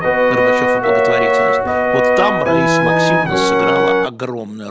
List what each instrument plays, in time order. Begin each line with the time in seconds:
0.00 tuba B3, trombone F#4, horn B4, trumpet D#5
0.81 tuba A#3, horn C#5, trumpet E5
1.64 tuba B3, horn B4, trumpet D#5
2.45 tuba E3, trombone E4, trumpet G#5
2.87 trombone D#4
3.26 tuba F#3, trombone C#4, horn A#4, trumpet F#5